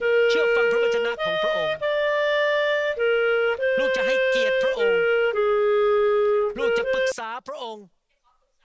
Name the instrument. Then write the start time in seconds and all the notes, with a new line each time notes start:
clarinet
0.01 A#4
1.17 D#5
1.80 D5
2.96 A#4
3.58 C5
4.76 A#4
5.33 G#4
6.58 A#4
6.83 C5